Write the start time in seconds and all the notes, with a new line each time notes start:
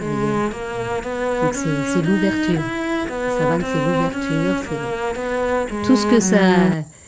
0.00 G#3
0.51 A#3
1.03 B3
1.54 C#4
2.04 D#4
2.56 E4
3.08 B3
3.61 C4
4.12 C#4
4.65 A#3
5.15 B3
5.70 G#3
6.20 F#3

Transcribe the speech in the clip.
ailleurs. Donc c'est l'ouverture. La savane, c'est l'ouverture, c'est tout ce que ça,